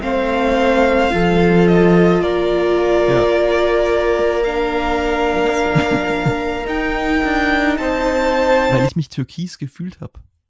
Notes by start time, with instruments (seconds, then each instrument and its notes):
0.00 cello A3, viola C4, violin C5 F5
1.10 cello F3, viola F4, violin A4
1.67 violin D#5
2.21 cello A#3, violin A#4 D5
4.43 viola D4, violin F5
6.64 viola D#4, cello D#4, violin G5
7.23 cello D4
7.77 cello C4, violin C5 A5